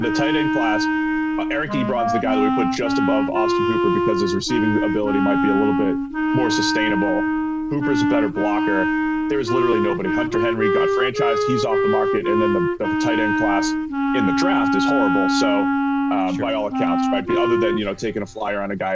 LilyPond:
\new Staff \with { instrumentName = "clarinet" } { \time 4/4 \tempo 4 = 108 dis'2. gis8 ais8 | c'4 cis'4 f'2 | dis'4 cis'2 dis'4~ | dis'2 d'4 dis'4~ |
dis'4 f'4 dis'8 f'8 g'4 | gis'4 g'4 f'4 dis'4~ | dis'4 cis'2.~ | cis'2 c'4 f'4 | }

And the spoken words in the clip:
the tight end class, uh, Eric Ebron's the guy that we put just above Austin Hooper because his receiving ability might be a little bit more sustainable. Hooper's a better blocker. There's literally nobody. Hunter Henry got franchised; he's off the market, and then the, the tight end class in the draft is horrible. So, um, sure. by all accounts, right? Other than you know taking a flyer on a guy